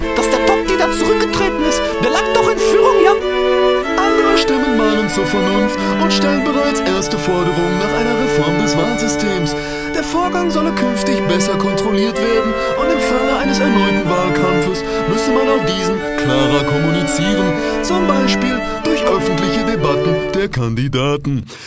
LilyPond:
<<
  \new Staff \with { instrumentName = "violin" } { \time 4/4 \tempo 4 = 94 c''4 e''4. d''8 cis''4 | a'4 d''4 e''4 fis''4~ | fis''4 e''2 fis''4~ | fis''1 |
d''2. e''4 | f''4 g''4 f''4 e''4~ | e''4 fis''2. | e''4. d''8 e''4 d''4 | }
  \new Staff \with { instrumentName = "violin" } { \time 4/4 a'4 b'8 a'8 b'4 a'4 | cis''4 b'4 a'2 | b'2 a'2~ | a'1 |
b'2. c''4~ | c''4 ais'4 a'2~ | a'2. b'4~ | b'4 a'2. | }
  \new Staff \with { instrumentName = "viola" } { \time 4/4 e'2.~ e'8 fis'8 | g'4 fis'4 e'4 d'4~ | d'2 cis'4 d'4~ | d'1~ |
d'4 g'2. | c'4 d'2 cis'4~ | cis'4 d'2.~ | d'4. cis'16 b16 cis'4 fis'4 | }
  \new Staff \with { instrumentName = "cello" } { \time 4/4 a4 gis2 a4~ | a4 b4 cis'4 d'4 | b4 g4 a4 d4~ | d1 |
g2. c'8 ais8 | a4 g4 d4 a4~ | a4 d'4 cis'4 b8 a8 | g4 a2 d4 | }
>>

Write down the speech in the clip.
Dass der Top, die da zurückgetreten ist, der lag doch in Führung, ja. Andere Stimmen mahnen zur Vernunft und stellen bereits erste Forderungen nach einer Reform des Wahlsystems. Der Vorgang solle künftig besser kontrolliert werden und im Falle eines erneuten Wahlkampfes müsse man auch diesen klarer kommunizieren, zum Beispiel durch öffentliche Debatten der Kandidaten.